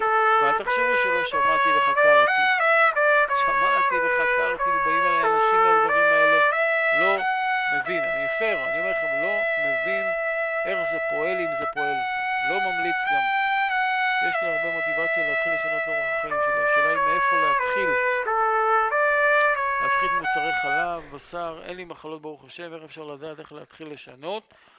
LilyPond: \new Staff \with { instrumentName = "trumpet" } { \time 4/4 \tempo 4 = 92 a'4 b'4 cis''4 d''8 fis''8 | e''8 d''8 cis''4 b'4 cis''4 | a'4 d''4 e''4 fis''4 | e''1~ |
e''2 fis''2 | g''4 fis''4 e''2~ | e''4 d''4 cis''4 b'4 | a'4 d''4 cis''4 fis''4 | }